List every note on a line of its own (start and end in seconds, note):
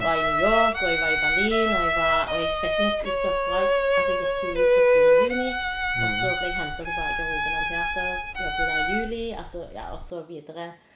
0.00 0.74 E5
0.74 1.50 F#5
1.50 2.26 E5
2.26 3.02 D#5
3.04 4.55 C#5
4.55 5.29 B4
5.29 6.81 F#5
6.85 8.34 G#5
8.34 9.10 F#5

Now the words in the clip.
var i New York, og jeg var i Berlin, og jeg, var, og jeg fikk mitt første oppdrag. Altså, jeg gikk jo ut fra skolen i juni, og så ble jeg henta tilbake av Rogaland Teater. Jobbet der i juli, altså, ja, og så videre.